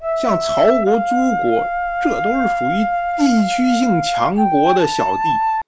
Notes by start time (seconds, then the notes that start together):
0.00 E5
0.85 F5
4.36 G5
4.77 A5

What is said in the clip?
像曹国、诸国，这都是属于地区性强国的小弟，